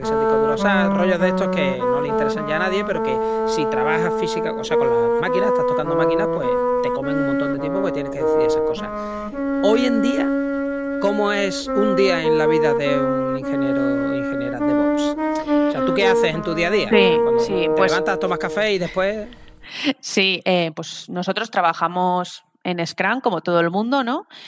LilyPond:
\new Staff \with { instrumentName = "bassoon" } { \time 4/4 \tempo 4 = 103 a4 g4 fis4 b8 a8 | gis4 a2. | ais4 b4 e4 b4 | cis'4 cis4 dis4 gis4 |
cis'1 | c'4 ais4 c'4 cis'4~ | cis'4 d'4 dis'8 d'8 c'8 ais8 | gis4 ais4 dis2 | }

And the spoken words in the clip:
que ser un disco duro, o sea, rollos de estos que no le interesan ya a nadie, pero que si trabajas física, o sea, con las máquinas, estás tocando máquinas, pues te comen un montón de tiempo porque tienes que decidir esas cosas. Hoy en día, ¿Cómo es un día en la vida de un ingeniero o ingeniera DevOps? O sea, ¿tú qué haces en tu día a día? Sí, Cuando sí, te pues levantas, tomas café y después... Sí, eh, pues nosotros trabajamos en Scrum como todo el mundo, ¿no?